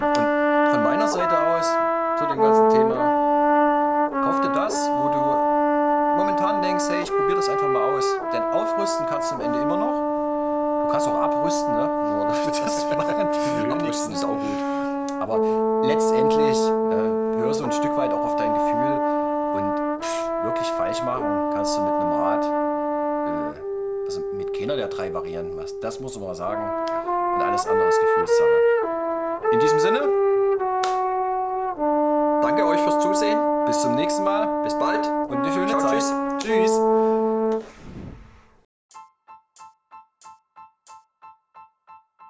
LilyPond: \new Staff \with { instrumentName = "trombone" } { \time 4/4 \tempo 4 = 51 d'4 e'4 a8 d'4 cis'8 | d'2 g'4 e'4 | d'1 | cis'4 a2 d'4~ |
d'4 e'4 d'2 | g'2~ g'8 e'8 f'8 a'8 | ais'8 e'8 a'8 g'8 fis'4 d'4~ | d'2 cis'4 a4 | }